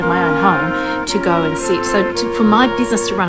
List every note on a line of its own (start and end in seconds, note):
0.00 0.51 A#3
0.00 0.52 C#4
0.00 1.06 F4
0.00 1.59 A#4
0.51 1.05 C4
0.51 1.06 D#4
1.07 1.61 C#4
1.07 3.20 F4
1.07 1.61 A#4
1.59 2.13 C4
1.59 2.14 A4
1.59 2.12 C5
2.13 3.20 A#3
2.13 3.20 A#4
2.13 3.20 C#5